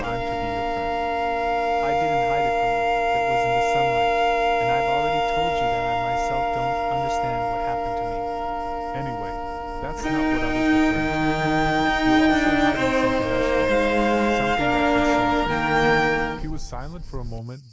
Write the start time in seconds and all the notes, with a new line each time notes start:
0.00 A#3 D4 A#4 F5
10.02 D#4 G5
10.95 D#3
11.87 D#4
12.30 D4
12.74 C4 C5
13.21 A#3
13.67 G#3 F5
14.57 A#3 D4 A#4
15.45 D#3 A#3 G5